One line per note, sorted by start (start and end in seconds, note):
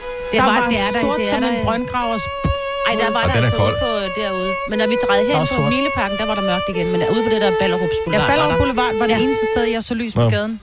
0.00 2.00 B4
2.00 3.34 C#5
3.34 4.02 D5
4.03 4.70 C#5
4.71 5.39 B4
5.39 6.06 C#5
6.06 6.73 D5
6.73 8.07 A4
8.07 8.74 B4
8.75 9.76 A4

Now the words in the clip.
der var, det er der, sort det er som der, en brøndgravers Ej, der var Og der er altså kold. ude på øh, derude. Men når vi drejede hen på sort. Mileparken, der var der mørkt igen. Men ude på det der Ballerups Boulevard, Ja, Ballerup var. Boulevard var det ja. Eneste sted, jeg så lys på gaden.